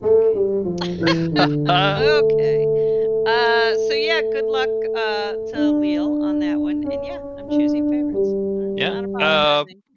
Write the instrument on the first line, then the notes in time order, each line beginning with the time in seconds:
tuba
0.01 A3
0.34 G3
0.64 F3
1.00 E3
1.31 D3
1.97 A3
5.54 D4
6.83 C#4
7.48 D4
8.13 G3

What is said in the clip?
okay. okay. Uh so yeah, good luck uh to Leal on that one. And yeah, I'm choosing favorites. I'm Yeah, Not uh, apologizing.